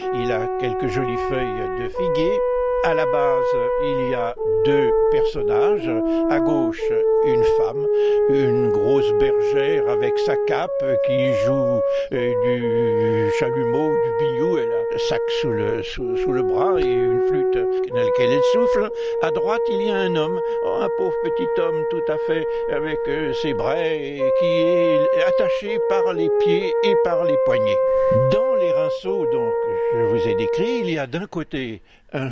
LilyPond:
\new Staff \with { instrumentName = "horn" } { \time 4/4 \tempo 4 = 62 fis'2 b'2~ | b'8 a'4 gis'8 e'4 a'4 | gis'2. cis''4~ | cis''8 b'8 ais'2.~ |
ais'8 fis'2 b'4 ais'8~ | ais'1~ | ais'4 c''4. ais'8 gis'8 ais'8 | c''2 ais'2 | }